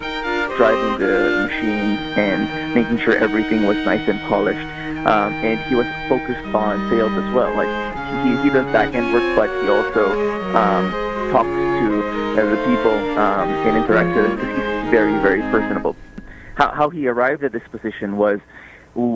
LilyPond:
<<
  \new Staff \with { instrumentName = "oboe" } { \time 4/4 \tempo 4 = 121 g''8 f''8 dis''4 f''4 g''4~ | g''2 fis''2~ | fis''2 g''2~ | g''4 dis''2 c''4 |
f''4. fis''8 gis''4 fis''4 | f''8 dis''2~ dis''8 cis''4 | dis''4 f''2 dis''4 | cis''4 c''4 ais'4 gis'4 | }
  \new Staff \with { instrumentName = "flute" } { \time 4/4 ais'4 c''4 ais'2~ | ais'1~ | ais'1~ | ais'2. gis'4~ |
gis'2 cis''2~ | cis''2 c''4 gis'4 | c''8 ais'8 c''4 ais'8 gis'8 g'4 | f'4 dis'8 gis'4 g'8 dis'4 | }
  \new Staff \with { instrumentName = "viola" } { \time 4/4 dis'8 f'8 g'4 f'4 dis'4~ | dis'1~ | dis'1~ | dis'1 |
cis'4. dis'8 f'4 fis'4 | gis'4 ais'4 gis'8 fis'8 f'4 | dis'2 d'4 dis'4 | gis8 ais8 c'16 cis'16 dis'4 cis'8 c'4 | }
  \new Staff \with { instrumentName = "cello" } { \time 4/4 dis'8 d'8 c'4 d'4 dis'4 | dis2 dis'2 | dis1~ | dis4 g2 gis4 |
cis2 cis'8 c'8 ais4 | gis4 fis4 gis4 cis4 | gis4 a4 ais4 dis4 | f8 g8 gis4 dis4 gis,4 | }
>>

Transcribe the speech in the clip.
driving the machines and making sure everything was nice and polished. Um, and he was focused on sales as well. Like he he does back end work, but he also um, talks to uh, the people um, and interacts with them because he's very very personable. How how he arrived at this position was.